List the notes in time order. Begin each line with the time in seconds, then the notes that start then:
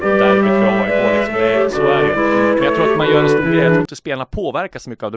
0.00 G3 G4 B4 D5
0.42 C#5 E5
0.85 G#3 B4 D5
1.26 A3 A4 C#5
1.53 G4
1.71 D3 F#4 A4 D5
2.12 G#3 E4 B4
2.58 A3 C#5
2.78 F#4 A4
2.86 G4
2.99 D3 F#4 B4
3.40 E3 E4 G#4
3.64 D4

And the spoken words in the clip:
derbyt för AIK. Liksom. Det, så är det ju. Mm. Men jag tror att man gör en stor grej. Jag tror inte spelarna påverkas så mycket av det.